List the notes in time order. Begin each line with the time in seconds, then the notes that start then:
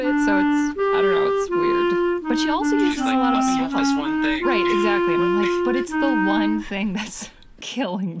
0.00 D4
0.75 G4
1.48 F4
2.21 D#4
2.57 D4
2.96 C4
3.67 C#4
4.00 D#4
4.39 F4
5.88 D#4